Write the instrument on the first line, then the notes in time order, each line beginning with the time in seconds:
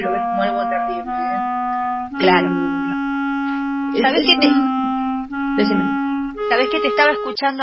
clarinet
0.00 A#3
1.04 B3
2.10 C#4
4.22 C4
5.28 C#4
6.34 G#4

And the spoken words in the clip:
lo ves como algo terrible. ¿eh? Claro. ¿Sabes qué te... Decime. Sabes que te estaba escuchando